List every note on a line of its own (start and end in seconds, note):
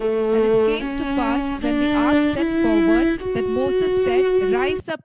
0.00 0.80 A3
0.80 1.60 C#4
1.61 2.37 D4
2.37 3.17 E4
3.20 4.80 F#4